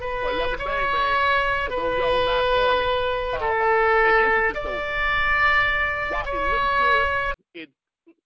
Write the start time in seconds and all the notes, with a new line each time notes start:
0.00 B4
0.58 C#5
1.69 B4
3.40 A4
4.54 D5
6.25 C#5